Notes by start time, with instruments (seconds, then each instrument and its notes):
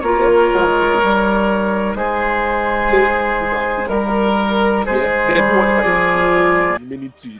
0.00 bassoon A#3, clarinet F4, oboe A#4, flute C#5
0.54 bassoon G#3
1.00 bassoon G3, clarinet D#4
1.94 bassoon G#3, oboe G#4, flute C5
3.88 bassoon G3, flute A#4, oboe A#4
4.85 bassoon G#3, oboe G#4, flute C5
5.35 bassoon G3
5.81 bassoon F3, clarinet F4, flute D5